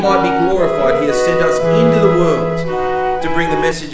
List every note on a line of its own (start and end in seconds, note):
0.00 0.53 F#3
0.00 0.54 C#4
0.00 0.56 A#4
0.00 0.53 F#5
0.53 0.79 G#3
0.53 1.07 G#4
0.53 3.71 B4
0.53 1.07 E5
0.81 1.07 A#3
1.07 1.60 B3
1.07 1.60 F#4
1.07 1.59 D#5
1.59 2.67 E3
1.59 2.64 G#4
1.59 2.65 E5
2.64 3.19 D#4
2.64 3.17 F#4
2.64 3.20 F#5
3.19 3.46 E4
3.19 3.71 G#5
3.46 3.71 D#4
3.46 3.71 F#4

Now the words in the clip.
might be glorified. He has sent us into the world to bring the message